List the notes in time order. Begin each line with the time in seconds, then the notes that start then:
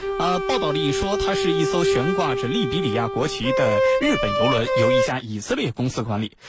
0.00 G4
3.43 C5
4.01 D5
4.65 C5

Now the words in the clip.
啊，报道里说它是一艘悬挂着利比里亚国旗的日本游轮，由一家以色列公司管理。